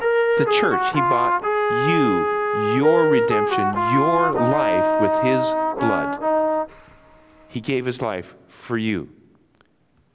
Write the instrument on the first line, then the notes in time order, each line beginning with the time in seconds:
trombone
0.00 A#4
0.46 G#4
0.71 F#4
0.95 F4
1.43 G#4
2.82 A#4
3.29 G#4
3.50 F#4
3.75 F4
4.35 D#4
5.78 C#4
6.21 D#4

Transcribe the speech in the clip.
the church, He bought you, your redemption, your life with His blood. He gave His life for you